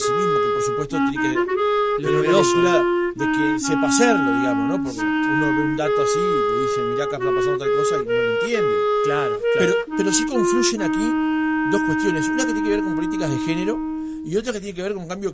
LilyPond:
\new Staff \with { instrumentName = "clarinet" } { \time 4/4 \tempo 4 = 134 gis'2 cis'8 dis'8 f'16 fis'16 gis'8~ | gis'8 fis'8 f'2 dis'4 | cis'2. dis'4~ | dis'4 gis'2. |
fis'4 gis'4 ais'4 gis'4~ | gis'4 ais'4 dis'4 f'4 | dis'1~ | dis'1 | }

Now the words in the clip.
sí mismo, que por supuesto tiene que lo tener novedoso, ¿eh? de quien sepa hacerlo, digamos, ¿no? Porque uno ve un dato así, le dicen, mirá, acá está pasando tal cosa y no lo entiende. Claro, claro. Pero, pero sí confluyen aquí dos cuestiones. Una que tiene que ver con políticas de género y otra que tiene que ver con cambio